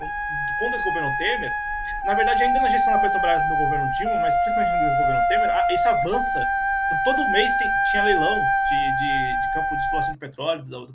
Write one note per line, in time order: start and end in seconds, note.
0.00 2.01 G#5
2.01 4.04 G5
4.04 6.07 F5
6.11 10.15 G5